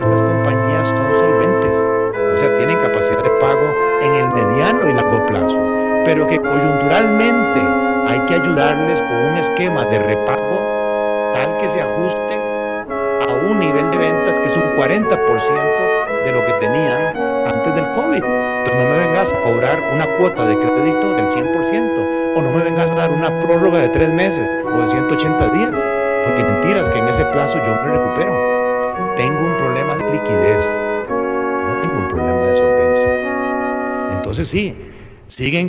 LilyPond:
<<
  \new Staff \with { instrumentName = "trumpet" } { \time 4/4 \tempo 4 = 56 a'2 b'4 c''4 | d''4 dis''4 f''2 | g''4 gis''2. | e''4 dis''4 cis''8 dis''8 e''8 gis''8 |
fis''4 dis''4 e''4 fis''4 | gis''2. fis''4 | e''4 fis''8 e''8 dis''4 cis''4 | b'4 cis''4 dis''2 | }
  \new Staff \with { instrumentName = "horn" } { \time 4/4 e'2 b'4. a'8 | gis'1 | ais'4 c''2. | gis'2 a'4 b'4 |
cis''4 b'4. ais'8 b'4~ | b'1 | cis''2 b'4 ais'4 | gis'4 fis'2. | }
  \new Staff \with { instrumentName = "trombone" } { \time 4/4 c'2 e'4. f'8~ | f'8 d'8 dis'4 cis'2~ | cis'4 dis'2. | cis'2 fis'4 e'8 dis'8 |
cis'4 fis'4 e'4 fis'4 | e'2. fis'4 | gis'4 fis'2~ fis'8 e'8 | dis'4 cis'4 b4 cis'4 | }
  \new Staff \with { instrumentName = "tuba" } { \time 4/4 a,4 a4 gis4 a4 | b4 c'4 cis'4 c'4 | ais4 gis2. | cis'4 b4 a4 gis4 |
ais4 b4 cis'4 dis'4 | e'4 e4 e'4 dis'4 | cis'8 b8 ais4 b4 fis4 | gis4 ais4 b2 | }
>>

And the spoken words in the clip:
estas compañías son solventes. O sea, tienen capacidad de pago en el mediano y largo plazo, pero que coyunturalmente hay que ayudarles con un esquema de repago tal que se ajuste a un nivel de ventas que es un 40% de lo que tenían antes del COVID. Entonces no me vengas a cobrar una cuota de crédito del 100% o no me vengas a dar una prórroga de tres meses o de 180 días, porque mentiras que en ese plazo yo me recupero. Tengo un problema de liquidez no tengo un problema de solvencia. Entonces sí, siguen